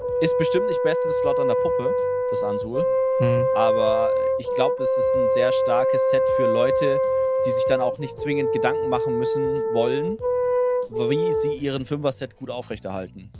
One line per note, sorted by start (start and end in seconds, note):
0.00 2.72 B4
2.72 4.43 C5
4.44 4.76 B4
4.76 7.99 C5
7.99 8.16 A#4
8.18 10.20 A4
10.20 10.88 B4
10.91 11.59 A4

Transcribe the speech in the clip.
ist bestimmt nicht beste Slot an der Puppe, das Ansul. mhm. Aber ich glaube, es ist ein sehr starkes Set für Leute, die sich dann auch nicht zwingend Gedanken machen müssen wollen, wie sie ihren Fünfer-Set gut aufrechterhalten.